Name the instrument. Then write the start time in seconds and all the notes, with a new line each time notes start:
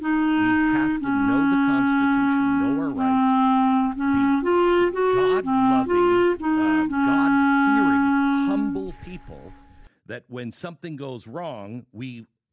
clarinet
0.00 D#4
1.00 C#4
2.95 C4
3.95 C#4
4.42 F4
4.91 F#4
5.41 C4
5.86 F4
6.39 D#4
6.88 C#4